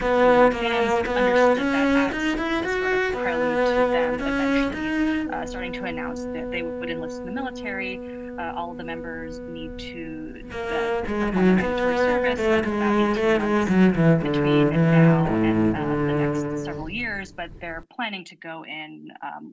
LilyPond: \new Staff \with { instrumentName = "cello" } { \time 4/4 \tempo 4 = 114 b4 ais4 b4 cis'4 | dis'8 e'8 fis'4 b2 | cis'4 dis'4 b2~ | b1~ |
b1 | ais4 gis8 fis8 b4. a8 | gis4 a8 gis8 fis8 e8 d4 | e4 a,4 d2 | }